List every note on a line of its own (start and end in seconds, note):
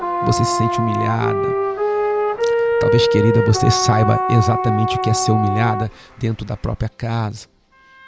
0.00 1.18 F4
1.18 1.76 G4
1.76 2.35 G#4
2.37 3.53 A#4
3.53 5.88 F#4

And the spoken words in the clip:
Você se sente humilhada, Talvez, querida, você saiba exatamente o que é ser humilhada dentro da própria casa.